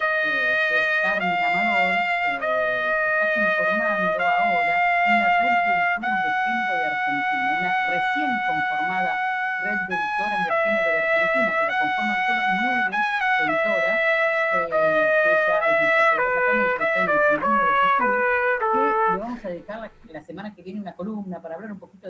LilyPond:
\new Staff \with { instrumentName = "trumpet" } { \time 4/4 \tempo 4 = 100 dis''2 f''2 | dis''2. f''4~ | f''2 fis''2~ | fis''1~ |
fis''8 gis''4 e''2 fis''8~ | fis''4. gis''8 fis''8 e''4.~ | e''8 dis''4. e''4 b'4 | e''8 d''8 cis''4 b'4 a'4 | }